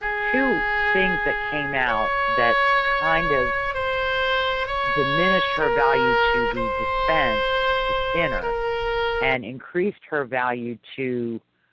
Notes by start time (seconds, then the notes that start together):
0.01 G#4
1.87 C#5
3.74 C5
4.67 C#5
5.60 A#4
6.55 C5
8.42 A#4